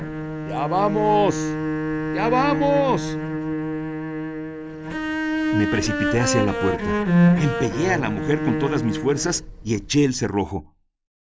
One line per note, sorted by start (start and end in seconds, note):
0.00 4.91 D#3
4.91 5.83 D#4
5.86 6.17 D4
6.17 6.48 C4
6.48 6.79 A#3
6.80 7.06 G#3
7.06 7.37 F3
7.39 7.70 A#3
7.72 8.03 A#2
8.05 9.28 D#3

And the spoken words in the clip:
Ya vamos. Ya vamos. Me precipité hacia la puerta, empellé a la mujer con todas mis fuerzas y eché el cerrojo.